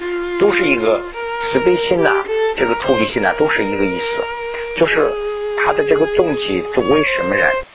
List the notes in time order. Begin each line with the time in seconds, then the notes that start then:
0.00 F4
1.12 A#4
1.96 G4
2.27 A4
2.56 A#4
2.82 C5
3.11 A#4
4.83 G#4
6.79 C#5
7.06 C5